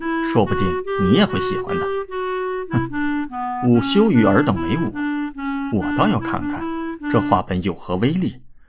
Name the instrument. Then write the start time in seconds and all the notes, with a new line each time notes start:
clarinet
0.00 E4
0.43 F#4
0.84 G4
1.25 F#4
1.65 G4
2.08 F#4
2.67 E4
2.89 D4
3.28 B3
3.70 C#4
4.11 D4
4.51 E4
4.91 D4
5.34 C#4
5.77 D4
6.17 E4
6.37 D4
6.56 E4
6.99 D4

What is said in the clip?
说不定你也会喜欢的。哼，吾羞与尔等为伍，我倒要看看这画本有何威力。